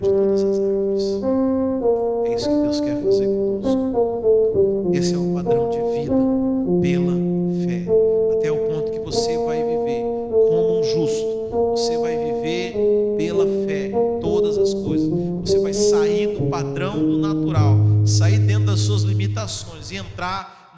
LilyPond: \new Staff \with { instrumentName = "tuba" } { \time 4/4 \tempo 4 = 99 g2 c'4 ais4 | d'4 g4 c'8 ais8 a8 g8 | f4 ais4 c'4 f4~ | f4 a2 ais4~ |
ais4 a2 ais4~ | ais4 gis4 g4 ais8 gis8 | g8 dis8 f8 g8 gis4 cis4 | dis4 gis,2. | }